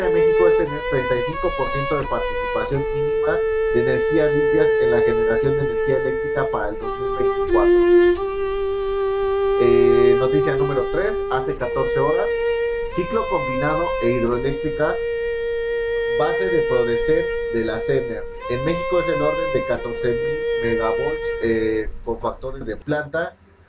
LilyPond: \new Staff \with { instrumentName = "viola" } { \time 4/4 \tempo 4 = 88 a'4 b'4 cis''4 b'4 | a'1~ | a'2 g'4 f'4 | g'1~ |
g'4 ais'2 c''4~ | c''4 ais'2.~ | ais'2. c''4~ | c''4 ais'2. | }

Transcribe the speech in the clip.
de México es tener 35% de participación mínima de energías limpias en la generación de energía eléctrica para el 2024. Eh, noticia número 3. Hace 14 horas. Ciclo combinado e hidroeléctricas base de Prodecen de la CENER. En México es el orden de 14.000 megavolts eh, con factores de planta,